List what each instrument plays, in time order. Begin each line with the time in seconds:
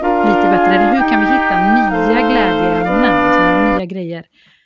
0.00 bassoon D4, clarinet F4, oboe A#4, flute F5
0.50 oboe G#4
0.95 clarinet D#4, bassoon D#4, oboe G4, flute G5
1.90 bassoon A3, oboe C5, flute F5
2.84 bassoon B3, clarinet D4, oboe D5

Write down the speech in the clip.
lite bättre? Eller hur kan vi hitta nya glädjeämnen, liksom, eller nya grejer